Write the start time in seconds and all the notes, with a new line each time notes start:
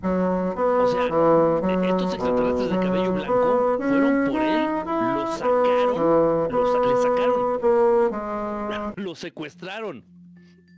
0.03 F#3
0.55 B3
1.08 E3
1.61 F#3
2.17 B2
2.69 F#3
3.26 B3
3.78 C#4
4.32 D#4
4.85 E4
5.41 B3
5.94 E3
6.50 B3
7.61 A#3
8.10 G#3